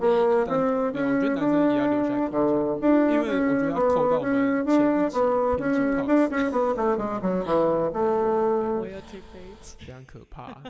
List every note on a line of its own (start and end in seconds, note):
0.00 0.47 A#3
0.47 0.92 C4
0.92 1.38 C#4
1.38 2.31 D4
2.31 2.77 D3
2.81 3.26 D4
3.26 3.72 C#4
3.74 4.20 B3
4.20 4.65 C#4
4.65 5.11 D4
5.12 5.58 B3
5.58 6.05 C#4
6.06 6.29 D4
6.30 6.51 C#4
6.51 6.74 B3
6.76 6.97 A3
6.97 7.20 G#3
7.21 7.44 F#3
7.44 7.91 E3
7.92 8.85 A3